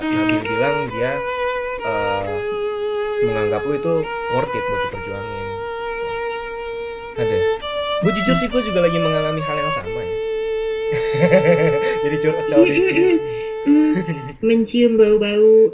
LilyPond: \new Staff \with { instrumentName = "violin" } { \time 4/4 \tempo 4 = 134 dis'4 ais'4 b'2 | ais'4 gis'2.~ | gis'4 ais'4 b'4 ais'4~ | ais'1 |
a'4 d''4 e''4 d''4~ | d''4 cis''4 a'2~ | a'1~ | a'1 | }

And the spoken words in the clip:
Nabil bilang dia eh, menganggap lu itu worth it buat diperjuangin gitu. Ada. Gue jujur sih gue juga lagi mengalami hal yang sama ya. Jadi curhat cowok dikit. Mm, mencium bau-bau